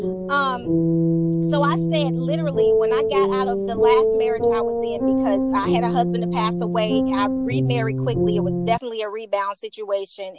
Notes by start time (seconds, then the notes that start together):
0.00 F#3
0.65 E3
2.54 A3
3.11 G3
3.76 A3
4.39 A#3
4.99 C4
5.64 F3
6.88 C4
7.50 C3
8.14 F3